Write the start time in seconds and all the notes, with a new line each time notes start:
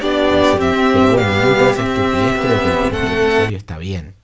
0.00 B3 D4 G4 D5
0.57 C4 E5
1.17 G3 B3 F5
1.75 C4 E5
2.36 B3
2.91 A3 A4 F#5